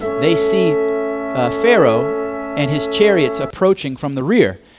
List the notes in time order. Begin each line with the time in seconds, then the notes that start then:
0.00 A3 C#4 A4 E5